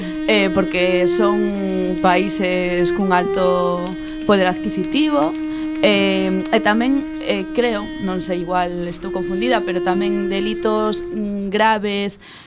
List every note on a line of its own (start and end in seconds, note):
0.00 0.75 D#4
0.76 1.51 F4
1.55 2.65 D#4
2.65 3.00 F4
3.00 3.74 G4
3.74 8.99 D#4
9.01 11.26 F4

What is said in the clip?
eh, porque son países cun alto poder adquisitivo eh, Eh, e tamén eh, creo, non sei igual estou confundida, pero tamén delitos mm, graves